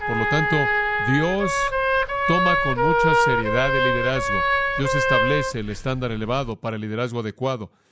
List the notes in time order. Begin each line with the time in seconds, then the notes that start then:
0.00 G#4
1.38 C#5
1.71 C5
2.08 C#5
2.76 A#4
3.44 C5
4.13 C#5
4.83 C5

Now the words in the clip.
Por lo tanto, Dios toma con mucha seriedad el liderazgo. Dios establece el estándar elevado para el liderazgo adecuado.